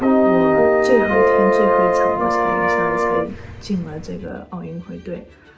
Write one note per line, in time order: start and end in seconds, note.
0.00 0.55 C4
0.00 1.08 D#4
0.00 1.10 G4
0.00 2.19 D#5
0.55 1.09 A#3
1.08 2.18 A3
1.08 3.26 F4
1.08 2.19 C5
2.18 3.27 A#3
2.18 3.28 A#4
2.18 3.29 D5